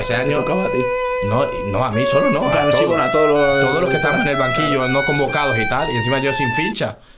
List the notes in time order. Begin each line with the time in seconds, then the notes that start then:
0.00 B4
1.92 C#5
2.41 D5
2.90 E5
3.34 F#5
3.86 G5
4.32 E5
4.79 F#5
5.27 G5
5.78 A#5
6.25 A5